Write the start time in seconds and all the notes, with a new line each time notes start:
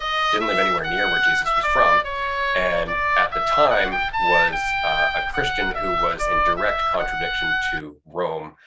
0.00 D#5
0.40 E5
0.83 F#5
1.45 E5
1.62 D5
2.03 C#5
2.87 D5
3.31 E5
3.70 F#5
3.90 G5
4.12 A5
4.51 G5
5.33 F#5
5.74 E5
6.18 D5
6.56 E5
6.98 F#5